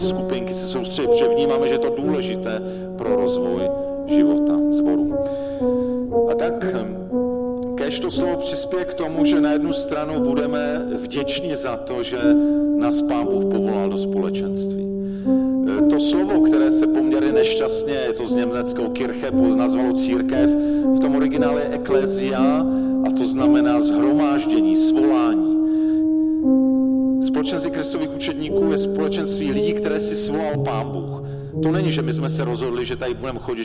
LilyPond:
\new Staff \with { instrumentName = "tuba" } { \time 4/4 \tempo 4 = 59 fis4 ais4 fis4 b8 cis'8 | d'4 cis'8 b8 ais8 fis8 b4 | cis'4 d'8 cis'8 b4 cis'4 | d'4 g2 c'8 d'8 |
dis'4 a4 b4 c'4 | d'8 c'8 b8 g8 c'4 d'4 | dis'2 c'4 cis'4 | g4 gis4 cis4 dis4 | }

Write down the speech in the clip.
skupinky se soustředit, protože vnímáme, že je to důležité pro rozvoj života sboru. A tak hm, kež to slovo přispěje k tomu, že na jednu stranu budeme vděční za to, že nás Pán Bůh povolal do společenství. Eh, to slovo, které se poměrně nešťastně, je to z německého kirche, nazvalo církev, v tom originále je eklezia a to znamená zhromáždění, svolání. Společenství kristových učedníků je společenství lidí, které si svolal pán Bůh. To není, že my jsme se rozhodli, že tady budeme chodit,